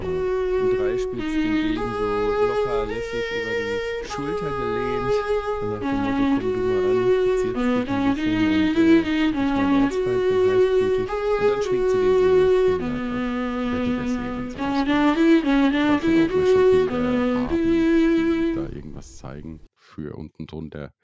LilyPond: \new Staff \with { instrumentName = "viola" } { \time 4/4 \tempo 4 = 103 fis'2 dis'4 gis'4~ | gis'4 ais'2 gis'4~ | gis'2 cis'4 fis'4~ | fis'4 b8 cis'8 dis'4 e'8 dis'8 |
cis'4 fis'2 gis'4 | fis'2 b2~ | b4 cis'8 d'8 e'8 cis'8 d'8 e'8 | fis'4 b4 e'2 | }